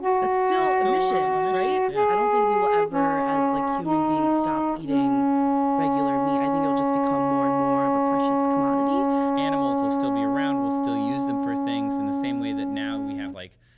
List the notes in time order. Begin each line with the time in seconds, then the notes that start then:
0.00 F#4
1.91 G#4
2.87 C#4
3.82 D#4
4.80 C#4